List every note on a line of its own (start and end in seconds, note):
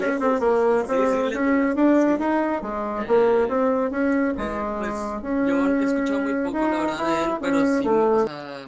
0.00 0.20 C#4
0.20 0.40 C4
0.40 0.83 A#3
0.88 1.31 C4
1.33 1.75 C#4
1.75 2.19 D4
2.19 2.61 D#4
2.61 3.05 G#3
3.07 3.48 A#3
3.48 3.90 C4
3.90 4.34 C#4
4.37 5.21 G#3
5.21 6.52 C#4
6.52 6.95 D#4
6.97 7.40 E4
7.40 7.83 C#4
7.83 8.27 A3